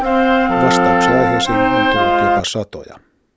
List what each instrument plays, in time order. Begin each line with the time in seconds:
0.00 bassoon C4, clarinet C4, oboe C5, flute F5
0.48 bassoon F3, oboe A4
1.44 bassoon C4, clarinet D#4, oboe C5, flute G5
1.94 bassoon G#3, clarinet F4, flute F5